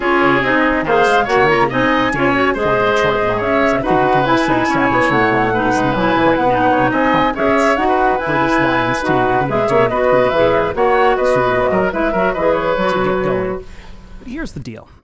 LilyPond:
<<
  \new Staff \with { instrumentName = "flute" } { \time 4/4 \tempo 4 = 141 cis''4 dis''4 f''4 fis''8 ais''8 | gis''2 dis''2 | e''4 fis''4 gis''2 | fis''2 gis''4 fis''4~ |
fis''16 gis''4 e''4 fis''4 gis''8.~ | gis''4~ gis''16 fis''4 e''4 dis''8.~ | dis''16 e''4 fis''4 dis''4.~ dis''16 | e''4 dis''8 cis''2~ cis''8 | }
  \new Staff \with { instrumentName = "oboe" } { \time 4/4 gis'2 c''4 cis''4 | dis''4 cis''4 c''2 | cis''4 b'2 cis''4~ | cis''4 b'2~ b'8. cis''16~ |
cis''16 dis''4 cis''4~ cis''16 b'4.~ | b'2~ b'8. cis''8 b'8.~ | b'4~ b'16 cis''4 b'4~ b'16 ais'8 | b'8 ais'8 b'2. | }
  \new Staff \with { instrumentName = "clarinet" } { \time 4/4 f'4 dis'4 gis'4 fis'8 f'8 | dis'4 f'8 fis'8 gis'2~ | gis'4 fis'4 e'2~ | e'4 dis'4 e'4~ e'16 dis'8.~ |
dis'4~ dis'16 gis'4 fis'4 e'8.~ | e'4~ e'16 fis'4 gis'4 fis'8.~ | fis'16 gis'4 fis'2~ fis'8. | e'8 fis'8 gis'4 fis'2 | }
  \new Staff \with { instrumentName = "bassoon" } { \time 4/4 cis'4 c'4 ais8 gis8 ais4 | c'4 cis'4 gis2 | cis'4 dis'4 e'8 dis'8 cis'8 b8 | a4. gis8 fis8 e8 b4~ |
b16 c'4 cis'4 dis'4 e'8.~ | e'4~ e'16 dis'4 gis8 ais8 b8.~ | b16 e4 ais4 b4~ b16 fis8 | gis8 fis8 e4 fis2 | }
>>